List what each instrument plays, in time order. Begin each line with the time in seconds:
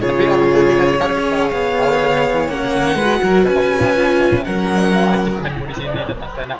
0.00 cello C#3, viola F4, violin G#4 C#5
0.99 cello C#4, viola G#4, violin C#5
1.50 cello B3, violin F5
2.48 cello A#3, viola C#4, violin F#5
2.94 cello G#3, viola F#4, violin B4
3.23 cello F#3, violin A#4
3.44 cello C#4, violin B4 G#5
3.95 viola F4
4.43 cello F#3, viola C#4, violin A#4 F#5